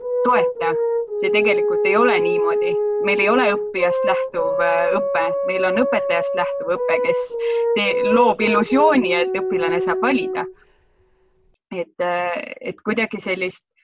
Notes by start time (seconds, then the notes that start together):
0.00 B4
0.56 A#4
1.07 G#4
3.76 C5
4.34 C#5
6.74 B4
7.30 A#4
7.82 B4
8.39 A#4
8.66 G#4
8.92 F#4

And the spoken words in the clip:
toeta. see tegelikult ei ole niimoodi, meil ei ole õppijast lähtuv eh, õpe, meil on õpetajast lähtuv õpe, kes loob illusiooni, et õpilane saab valida. et, eh, et kuidagi sellist,